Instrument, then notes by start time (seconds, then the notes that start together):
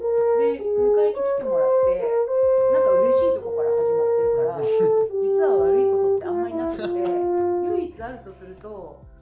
horn
0.00 A#4
0.59 G#4
1.13 C#5
1.42 C5
1.99 A#4
2.27 C5
3.41 A#4
4.55 A4
5.09 G4
6.23 F4
6.50 E4
6.78 F4